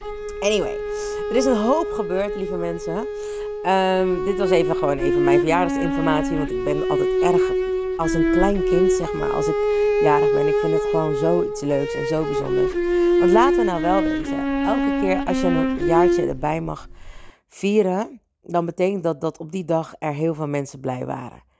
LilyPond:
\new Staff \with { instrumentName = "viola" } { \time 4/4 \tempo 4 = 118 gis'1~ | gis'2.~ gis'8. fis'16~ | fis'4.~ fis'16 f'4 cis'4~ cis'16~ | cis'8. fis'2. e'16~ |
e'8. fis'4 gis'2~ gis'16~ | gis'2. ais'4 | gis'8 fis'8 f'2 dis'4 | cis'2 c'4 f'4 | }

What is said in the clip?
Anyway, er is een hoop gebeurd, lieve mensen. Um, dit was even gewoon even mijn verjaardagsinformatie, want ik ben altijd erg als een klein kind, zeg maar, als ik jarig ben. Ik vind het gewoon zoiets leuks en zo bijzonders. Want laten we nou wel wezen, elke keer als je een jaartje erbij mag vieren, dan betekent dat dat op die dag er heel veel mensen blij waren.